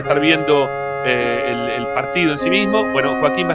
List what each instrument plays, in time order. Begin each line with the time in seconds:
0.00 tuba C#3, trombone G#4, horn C#5, trumpet F5
1.20 tuba C#4
2.37 tuba C4, horn C5, trumpet D#5
2.96 trombone F#4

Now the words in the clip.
estar viendo eh, el, partido en sí mismo, bueno, Joaquín va a